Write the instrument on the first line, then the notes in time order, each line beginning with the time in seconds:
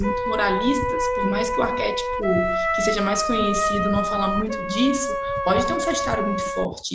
flute
0.02 B4
2.22 E5
2.95 D#5
4.48 C#5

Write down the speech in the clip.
muito moralistas, por mais que o arquétipo que seja mais conhecido não fala muito disso, pode ter um Sagitário muito forte,